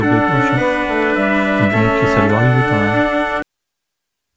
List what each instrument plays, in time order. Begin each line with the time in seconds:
0.00 cello D4, bassoon D4, trumpet A4 F#5
0.29 bassoon C#4
0.57 bassoon B3, trumpet B4
0.88 bassoon A3
1.15 bassoon G3, trumpet E5
1.72 bassoon A3, cello C#4, trumpet A4
2.29 bassoon D3, cello D4, trumpet F#5
2.86 bassoon D4